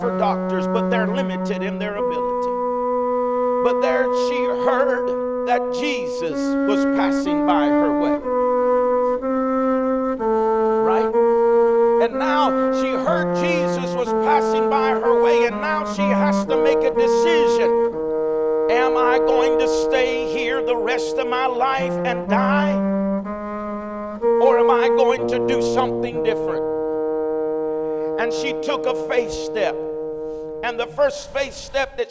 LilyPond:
\new Staff \with { instrumentName = "bassoon" } { \time 4/4 \tempo 4 = 62 fis2 b2~ | b2~ b8 cis'4 d'8~ | d'8 b4 c'4 a4 ais8~ | ais8 c'4 f4 a4 ais8 |
gis8 g8 dis8 ais4 dis4.~ | dis2~ dis8 f8 g4 | gis4 ais4 ais,4 dis4~ | dis1 | }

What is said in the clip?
for doctors, but they're limited in their ability. But there she heard that Jesus was passing by her way. Right? And now she heard Jesus was passing by her way, and now she has to make a decision. Am I going to stay here the rest of my life and die? Or am I going to do something different? And she took a faith step. And the first faith step that